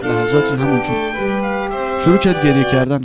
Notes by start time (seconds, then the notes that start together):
0.00 D4 F4 A4 F5
0.28 C4 E4
0.57 B3 D4 G4 G5
0.87 A3 A4
1.13 G3 G4 B4
1.42 F5
1.69 C4 C5 E5
2.30 B3 D5 G5
2.56 F#4